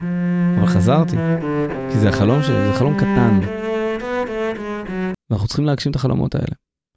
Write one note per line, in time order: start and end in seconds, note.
0.01 1.14 F3
1.14 1.41 E3
1.41 1.69 D3
1.74 2.30 C3
2.30 2.84 C4
2.84 3.41 G3
3.45 4.00 A3
4.00 4.27 B3
4.27 4.55 A3
4.56 4.85 G#3
4.88 5.15 F#3